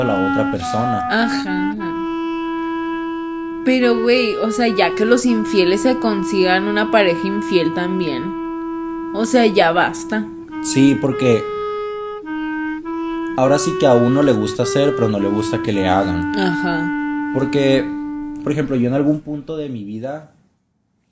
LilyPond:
\new Staff \with { instrumentName = "clarinet" } { \time 4/4 \tempo 4 = 103 cis'4 b4 cis'8 d'8 e'4~ | e'2~ e'8 fis'8 gis'4 | fis'4 e'2.~ | e'1~ |
e'2 dis'4 gis'4~ | gis'4 dis'4 e'4 fis'4~ | fis'4 g'4 e'4 d'4~ | d'1 | }